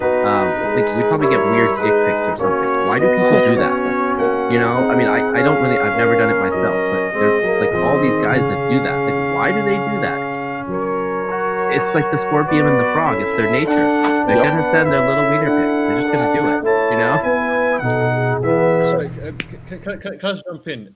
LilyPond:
<<
  \new Staff \with { instrumentName = "trumpet" } { \time 4/4 \tempo 4 = 101 b'2 cis''4 b'4 | cis''4 dis''4 cis''4 fis''4~ | fis''4 f''2 dis''4~ | dis''2 f''2~ |
f''2 cis''2~ | cis''4 d''4 e''4 fis''4 | g''8 fis''8 e''4 fis''2 | a''4 gis''4 fis''4 e''4 | }
  \new Staff \with { instrumentName = "horn" } { \time 4/4 fis'4 gis'4 ais'4 gis'4 | fis'1 | gis'2 ais'2 | gis'1~ |
gis'2 ais'2~ | ais'4 b'4 a'2 | b'4. a'2~ a'8 | cis''4 b'4 a'8 gis'4. | }
  \new Staff \with { instrumentName = "trombone" } { \time 4/4 dis'2 e'4 dis'4 | cis'4 b4 cis'2 | dis'4 cis'2. | c'8 ais8 c'4 cis'2~ |
cis'2. fis'4~ | fis'2 e'4 d'4~ | d'4 e'2 d'4 | e'2 dis'4 b4 | }
  \new Staff \with { instrumentName = "tuba" } { \time 4/4 b4 gis4 g4 gis4 | ais4 b2 ais4 | c'4 cis'4 ais4 fis4 | gis8 fis8 f8 dis8 cis2~ |
cis2 fis2~ | fis4 b4 cis'4 d'4 | b4 cis'4 d'2 | a4 b4 b,4 e4 | }
>>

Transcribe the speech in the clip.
um, like we probably get weird dick pics or something. Why do people do that? Yeah. You know, I mean, I, I don't really, I've never done it myself, but there's like all these guys that do that. Like, why do they do that? It's like the scorpion and the frog. It's their nature. They're Yep. gonna send their little wiener pics. They're just gonna do it. You know? Sorry, uh, can, can, can, can I jump in?